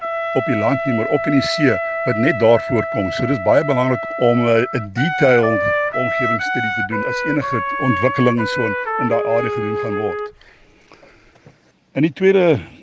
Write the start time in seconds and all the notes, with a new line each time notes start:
0.00 E5
4.96 F#5
5.42 D5
5.92 E5
6.38 F#5
6.91 B4
7.40 C#5
8.37 B4
8.85 A4
9.10 G#4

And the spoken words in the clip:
op die land nie, maar ook in die see wat net daar voorkom. So dis baie belangrik om 'n detailed omgewingsstudie te doen as enige ontwikkeling en so in, in daai area gedoen gaan word. In die tweede